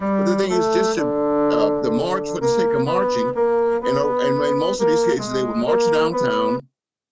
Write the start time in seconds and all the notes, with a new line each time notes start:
0.00 G3
0.49 A3
0.95 D3
2.40 A#3
2.85 B3
3.34 A#3
3.81 B3
4.78 A#3
5.17 G#3
5.65 A#3
6.10 B3